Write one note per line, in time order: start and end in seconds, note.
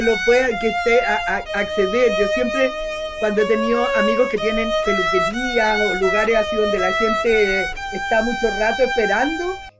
0.00 0.48 F#5
0.50 1.45 F5
1.45 3.38 D#5
3.38 4.35 C#5
4.37 4.84 D#5
4.84 5.32 E5
5.33 6.02 F#5
6.02 6.26 E5
6.29 6.77 D#5
6.77 7.26 E5
7.26 7.74 F#5
7.76 9.69 G5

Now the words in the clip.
lo pueda, que esté a, acceder. Yo siempre, cuando he tenido amigos que tienen peluquerías o lugares así donde la gente está mucho rato esperando,